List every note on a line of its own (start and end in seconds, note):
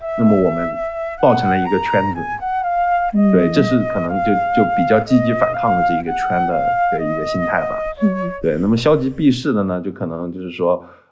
0.00 1.17 E5
1.17 1.65 F#5
1.65 2.13 A#5
2.14 2.38 G#5
2.39 2.62 F#5
2.62 3.11 F5
3.14 4.08 D#5
4.08 5.05 F5
5.06 5.53 D#5
5.53 6.01 F5
6.05 6.51 F#5
6.51 6.98 F5
6.98 7.95 D#5
7.96 8.45 C#5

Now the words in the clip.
那么我们抱成了一个圈子，嗯，对，这是可能就就比较积极反抗的这一个圈的的一个心态吧。嗯对，那么消极避世的呢，就可能就是说，